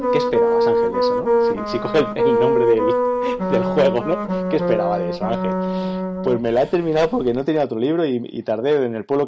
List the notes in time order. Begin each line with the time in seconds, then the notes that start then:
0.00 B3
0.32 A#3
0.91 B3
1.24 A#3
1.54 G#3
2.16 A#3
2.76 B3
3.38 F#3
3.98 G#3
4.27 F#3
4.57 F3
5.20 F#3